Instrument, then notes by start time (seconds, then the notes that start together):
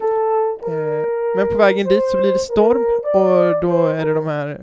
horn
0.00 A4
0.62 A#4
1.84 C5
2.48 A#4
3.03 D5
3.67 C5
3.99 A#4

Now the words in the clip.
Eh, men på vägen dit så blir det storm och då är det de här